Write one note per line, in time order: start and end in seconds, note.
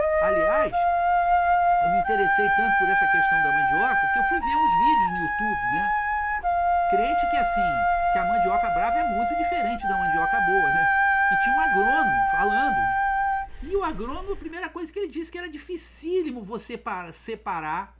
0.00 0.67 D#5
0.71 2.04 F5
2.04 4.40 G5
4.40 5.07 A#5
5.07 6.42 G#5
6.42 9.79 F5
9.79 13.50 G5